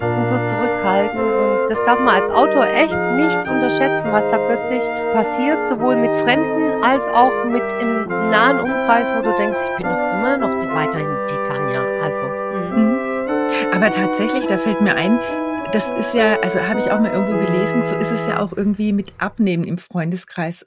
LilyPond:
<<
  \new Staff \with { instrumentName = "trumpet" } { \time 4/4 \tempo 4 = 104 f''2. d''4 | dis''4 f''4 g''4 f''4~ | f''2 dis''2 | d''4 e''4 f''4 g''4 |
a''8 g''8 f''4 e''4 d''4~ | d''2 e''4 fis''4~ | fis''4 gis''2. | fis''4. e''2~ e''8 | }
  \new Staff \with { instrumentName = "horn" } { \time 4/4 ais'2 c''4 ais'4~ | ais'4 gis'4 g'4 c''4 | ais'4. gis'8 g'4 a'4 | ais'2 a'4 c''4~ |
c''4 d''8 b'8 g'8 a'8 b'4~ | b'2 c''2 | b'2. cis''4~ | cis''4 b'2. | }
  \new Staff \with { instrumentName = "trombone" } { \time 4/4 d'2 c'4 f'4 | dis'4. d'8 dis'2~ | dis'4 d'4 dis'2 | f'4 g'4 c'4 e'4 |
f'8 e'8 d'4 e'8 f'8 g'4~ | g'2. a'4 | fis'4 e'2.~ | e'4 dis'4 gis'2 | }
  \new Staff \with { instrumentName = "tuba" } { \time 4/4 ais,4 ais4 a4 ais8 gis8 | g4 f4 dis4 gis4 | ais2 dis4 c'4 | ais8 gis8 g4 f4 c'4 |
f'4 b4 c'4 g4~ | g2 c'4 d'4 | dis'4 e'4. dis'8 cis'8 b8 | a4 b4 e2 | }
>>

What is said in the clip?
und so zurückhalten. Und das darf man als Autor echt nicht unterschätzen, was da plötzlich passiert, sowohl mit Fremden als auch mit im nahen Umkreis, wo du denkst, ich bin doch immer noch die, weiterhin die Tanja. Also. Mhm. Aber tatsächlich, da fällt mir ein, das ist ja, also habe ich auch mal irgendwo gelesen, so ist es ja auch irgendwie mit Abnehmen im Freundeskreis.